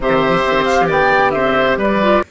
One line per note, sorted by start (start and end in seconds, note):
0.00 0.43 C3
0.00 2.02 G4
0.00 0.86 C5
0.00 0.64 E5
0.44 0.89 C4
0.64 0.87 F5
0.86 1.34 B3
0.86 1.31 D5
0.86 1.31 G5
1.31 1.77 C4
1.31 1.78 C5
1.31 1.75 E5
1.77 2.22 G3
1.77 2.23 B4
1.77 2.23 D5
2.02 2.23 F4